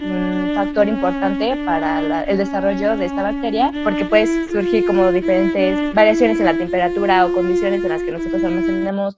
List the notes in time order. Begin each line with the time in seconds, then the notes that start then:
0.00 D4
0.74 C#4
1.49 D4
2.25 C#4
3.72 D4
4.09 E4
4.49 F4
5.22 E4
5.56 D4
5.96 E4
6.67 F4
8.17 E4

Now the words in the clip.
un factor importante para el desarrollo de esta bacteria porque puede surgir como diferentes variaciones en la temperatura o condiciones en las que nosotros almacenamos